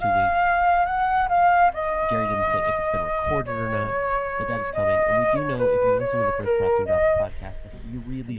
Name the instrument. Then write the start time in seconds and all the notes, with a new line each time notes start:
flute
0.00 F5
0.85 F#5
1.28 F5
1.73 D#5
3.45 C#5
4.73 D#5
5.35 C#5
5.58 B4
5.99 C#5
6.44 A#4
6.86 D#5